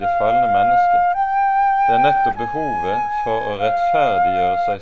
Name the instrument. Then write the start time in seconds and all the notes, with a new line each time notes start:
flute
0.00 F5
1.13 G5
2.36 G#5
3.58 F5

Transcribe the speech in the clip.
det falne mennesket. Det er nettopp behovet for å rettferdiggjøre seg